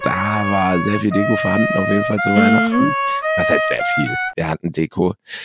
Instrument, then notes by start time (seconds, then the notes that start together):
trumpet
0.00 C#5
1.10 D#5
2.16 F5
2.71 C#5
3.21 D#5
3.78 F5
4.05 F#5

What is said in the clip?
da war sehr viel Deko vorhanden, auf jeden Fall zu Mhm. Weihnachten. Was heißt sehr viel? Wir hatten Deko.